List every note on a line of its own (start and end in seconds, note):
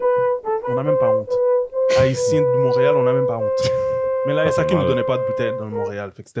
0.00 0.42 B4
0.43 0.62 A4
0.62 0.83 B4
0.84 1.26 C5
1.27 1.69 B4
1.72 2.13 C5
2.13 3.37 B4
3.37 5.70 C5
5.71 5.91 A#4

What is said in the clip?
On n'a même pas honte. Haïtiens de Montréal, on n'a même pas honte. Mais la SAQ ne nous donnait pas de bouteilles dans le Montréal, fait que c'était